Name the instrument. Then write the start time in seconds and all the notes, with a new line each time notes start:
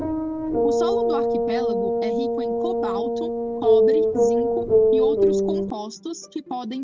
tuba
0.00 D#4
0.53 A#3
3.62 A3
4.14 A#3
4.68 A3
5.16 G3